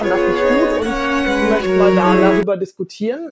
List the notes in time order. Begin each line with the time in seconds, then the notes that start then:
0.00 B3 F4 G#4 C#5
0.43 D#4
0.82 A#3 C#4 C#5 F#5
1.24 G#3 B4
1.59 F#3 F#4 C#5
1.67 A#4
2.04 E4 G#4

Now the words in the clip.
und das nicht gut und wir möchten mal da und darüber diskutieren.